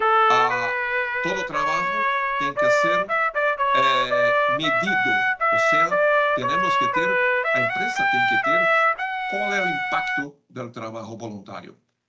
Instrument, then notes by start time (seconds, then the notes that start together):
trumpet
0.00 A4
0.49 B4
1.52 C#5
2.56 D5
3.08 E5
3.34 D5
3.57 C#5
4.10 D5
4.62 E5
4.85 F#5
5.39 E5
5.90 D5
6.41 C#5
6.93 B4
7.44 E5
7.69 F#5
7.95 G5
8.43 E5
8.97 F#5